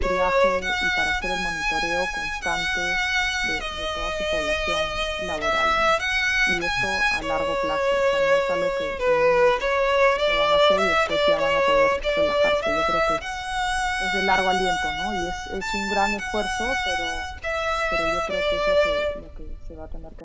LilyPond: \new Staff \with { instrumentName = "violin" } { \time 4/4 \tempo 4 = 100 cis''4 fis''4 gis''2 | fis''2 dis''2~ | dis''4 e''4 fis''4 gis''4 | cis''2. b'4 |
cis''4 d''4 e''8 d''8 cis''4 | d''4 e''4 fis''2~ | fis''2 a''4 fis''4~ | fis''4 e''4. d''4. | }